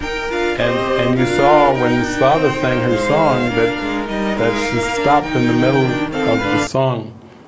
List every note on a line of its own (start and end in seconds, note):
0.00 0.27 D#4
0.00 0.29 D#4
0.00 0.56 A#4
0.00 0.31 G5
0.29 0.59 D4
0.29 0.58 F4
0.29 0.58 F5
0.57 1.17 C4
0.57 1.15 G4
0.57 1.15 C5
0.57 1.15 D#5
1.15 1.74 D4
1.15 1.73 F4
1.15 2.33 A#4
1.15 1.74 F5
1.74 2.01 D#4
1.74 3.49 D#4
1.74 2.89 G5
2.01 2.30 D4
2.33 2.62 C4
2.33 3.49 C5
2.64 2.88 A#3
2.88 3.46 G#3
2.88 4.06 F5
3.47 3.76 A#3
3.47 4.05 D4
3.47 6.11 A#4
3.81 4.09 G#3
4.05 4.37 G3
4.05 4.93 D#4
4.05 4.37 D#5
4.37 4.65 G#3
4.37 5.22 F5
4.65 5.22 A#3
4.96 5.24 D4
5.22 6.38 D#3
5.22 5.82 D#4
5.22 6.09 G5
5.84 6.11 D4
6.11 6.40 C4
6.11 6.37 A4
6.11 6.67 F5
6.37 6.67 D3
6.37 6.67 D4
6.37 6.66 B4